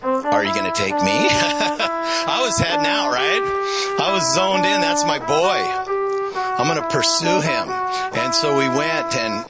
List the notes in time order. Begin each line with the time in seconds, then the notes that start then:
0.02 C4
0.23 D4
0.44 E4
0.89 D4
1.78 E4
2.70 D4
3.17 G4
4.06 E4
4.52 D4
5.20 E4
5.42 F#4
5.86 G4
6.34 F#4
6.79 E4
7.22 D4
7.44 E4
7.67 F#4
8.14 E4